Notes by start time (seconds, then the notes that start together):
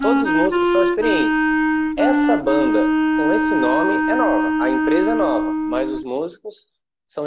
0.00 C#4
0.24 D#4
0.49 F4
0.99 D#4
1.95 D4
2.42 D#4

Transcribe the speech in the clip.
Todos os músicos são experientes. Essa banda com esse nome é nova, a empresa é nova, mas os músicos são